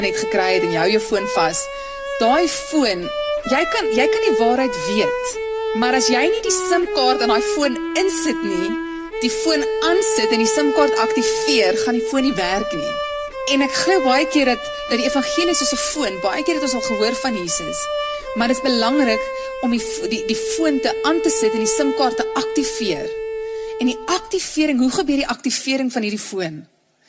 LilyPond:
\new Staff \with { instrumentName = "violin" } { \time 4/4 \tempo 4 = 79 a'4. b'8 cis''2 | d''8 e''8 a'4 b'4 a'4~ | a'8 fis'8 gis'4 e'2 | a'1 |
d''4. c''4. d''4~ | d''4 c''2 d''4 | c''2 a'2~ | a'1 | }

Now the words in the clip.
net gekry het en jy hou jou foon vas, daai foon, jy kan jy kan die waarheid weet. Maar as jy nie die SIM-kaart in daai foon insit nie, die foon aansit en die SIM-kaart aktiveer, gaan die foon nie werk nie. En ek glo baie keer dat dat die evangelie soos 'n foon, baie keer het ons al gehoor van Jesus. Maar dit is belangrik om die die die foon te aan te sit en die SIM-kaart te aktiveer. En die aktivering, hoe gebeur die aktivering van hierdie foon?